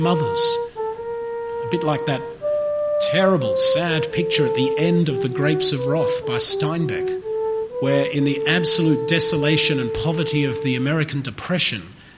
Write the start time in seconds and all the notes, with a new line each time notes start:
0.00 A#4
0.75 A4
0.95 A#4
2.41 D5
3.38 C5
3.86 A#4
4.10 A4
5.07 G4
5.27 F#4
5.74 B4
6.21 A4
6.48 G4
6.76 F#4
7.22 A4
7.70 B4
8.16 A4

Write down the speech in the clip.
mothers. A bit like that terrible, sad picture at the end of The Grapes of Wrath by Steinbeck, where in the absolute desolation and poverty of the American Depression,